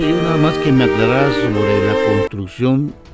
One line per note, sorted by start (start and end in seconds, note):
0.00 0.77 D#3
0.00 0.76 A#3
0.00 1.52 G4
0.00 0.75 D#5
0.75 2.27 D#4
0.75 1.15 D#4
0.75 1.51 A#4
1.15 1.51 D4
1.51 2.27 C4
1.51 2.27 A4
1.51 2.27 C5